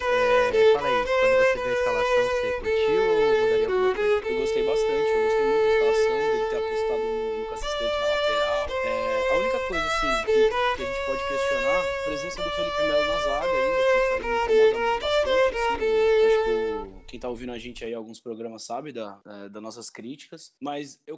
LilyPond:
\new Staff \with { instrumentName = "violin" } { \time 4/4 \tempo 4 = 114 b'4 a'8 b'8 c''4 b'4~ | b'4 a'2 fis'8 gis'8 | a'1~ | a'2~ a'8 d''4.~ |
d''8 c''2 e''4 a'8 | b'8 cis''2. d''8~ | d''4. c''4. ais'8 a'8 | ais'8 d''8 c''8 ais'8 a'2 | }